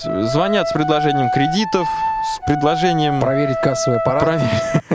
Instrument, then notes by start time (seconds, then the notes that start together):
flute
0.00 E5
0.74 F#5
1.57 A5
2.39 F#5
3.20 E5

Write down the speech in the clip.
Звонят с предложением кредитов, с предложением... Проверить кассовый аппарат, проверить.